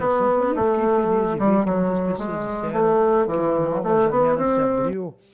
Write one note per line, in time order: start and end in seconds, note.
0.00 0.55 B3
0.55 1.37 A3
1.38 1.65 G3
1.65 2.18 F#3
2.18 2.72 G#3
2.72 3.27 A3
3.27 3.81 E3
3.83 4.10 A3
4.10 4.37 B3
4.37 4.92 C4